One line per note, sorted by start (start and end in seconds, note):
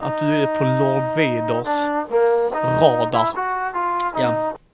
0.01 1.64 D#4
1.64 2.06 D4
2.09 2.51 A#3
2.53 3.13 D#4
3.13 3.34 E4
3.35 3.74 F#4
3.74 4.13 F4
4.13 4.55 D#4